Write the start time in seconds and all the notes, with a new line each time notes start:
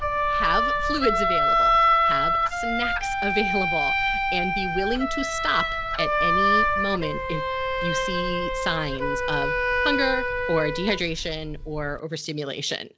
0.00 D5
1.00 E5
2.49 F5
3.00 G5
4.99 E5
5.97 D5
7.00 C5
8.99 B4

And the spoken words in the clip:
have fluids available, have snacks available, and be willing to stop at any moment if you see signs of hunger or dehydration or overstimulation.